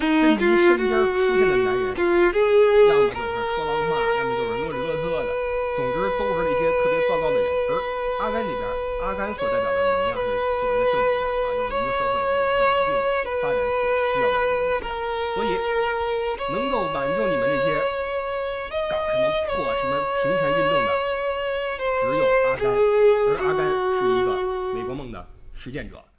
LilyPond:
\new Staff \with { instrumentName = "violin" } { \time 4/4 \tempo 4 = 77 dis'8 f'8 fis'4. f'8 gis'4 | ais'2 b'2~ | b'1 | cis''4 b'2 cis''4~ |
cis''4 b'2 ais'4~ | ais'4 cis''2. | dis''4 cis''2. | c''4 gis'4 fis'2 | }